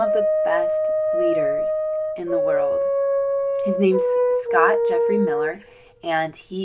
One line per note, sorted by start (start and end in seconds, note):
0.00 2.22 D#5
2.26 3.90 C#5
3.90 4.45 B4
4.45 5.56 A#4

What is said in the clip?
of the best leaders in the world. His name's Scott Jeffrey Miller, and he